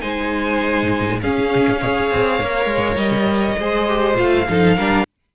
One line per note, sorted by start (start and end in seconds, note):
0.00 1.21 G#3
0.00 1.19 D#4
0.00 1.20 C5
0.00 1.19 G#5
1.21 2.10 C#4
1.21 1.82 C#4
1.21 1.80 G#4
1.21 2.97 F5
1.80 2.39 G#4
1.80 3.58 C#5
2.10 2.40 C4
2.39 2.65 A#3
2.39 3.58 A#4
2.65 2.95 G#3
2.96 3.55 G3
2.96 4.16 D#5
3.58 4.18 G#3
3.58 3.88 G#4
3.58 4.47 C5
3.88 4.14 G4
4.14 4.48 A3
4.14 4.44 F4
4.14 5.04 F5
4.48 4.78 F3
4.48 4.78 D#4
4.48 4.76 A4
4.76 5.04 G3
4.76 5.04 D4
4.76 5.04 A#4